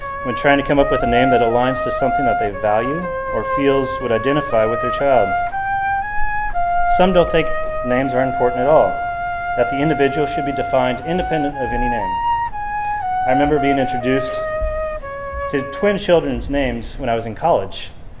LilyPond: \new Staff \with { instrumentName = "flute" } { \time 4/4 \tempo 4 = 120 cis''4. dis''8 f''4 dis''4 | f''4 cis''4 c''2 | cis''4 dis''4 f''4 g''4 | gis''4 f''4 dis''2 |
f''1~ | f''2 fis''4 gis''4 | ais''4 gis''4 fis''4 f''8 fis''8 | dis''2 cis''2 | }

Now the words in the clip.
when trying to come up with a name that aligns to something that they value or feels would identify with their child. Some don't think names are important at all, that the individual should be defined independent of any name. I remember being introduced to twin children's names when I was in college.